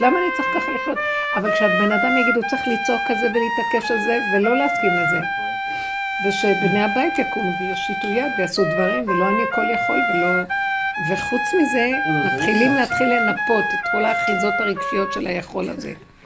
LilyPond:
\new Staff \with { instrumentName = "trumpet" } { \time 4/4 \tempo 4 = 126 c''2 d''4 dis''4 | f''4 g''2 ais''4 | gis''4~ gis''16 f''4.~ f''16 g''4~ | g''1~ |
g''2 dis''4 c''4 | f''2 g''4 gis''4~ | gis''4 g''4 gis''4 f''4 | gis''4 f''2 cis''4 | }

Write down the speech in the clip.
למה אני צריך ככה לחיות? אבל כשאת בן אדם יגיד, הוא צריך לצעוק כזה ולהתעקש על זה, ולא להסכים לזה. ושבני הבית יקומו ויושיטו יד ויעשו דברים, ולא אני הכל יכול ולא... וחוץ מזה, מתחילים להתחיל לנפות את כל האחיזות הרגשיות של היכול הזה.